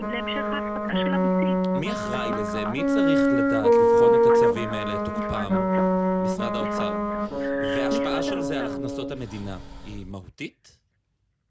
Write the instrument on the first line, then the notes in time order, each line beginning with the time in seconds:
bassoon
0.00 G#3
0.91 F#3
1.83 G#3
2.74 C#4
3.62 A#3
4.54 G#3
5.49 F#3
6.37 G#3
7.29 C#3